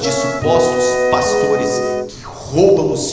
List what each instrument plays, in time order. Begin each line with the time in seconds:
0.00 tuba A#3, trombone C#4, horn C#5, trumpet E5
0.40 trombone B3, tuba B3, horn F#4, trumpet D#5
1.24 tuba G#3, horn G#4
1.70 horn F#4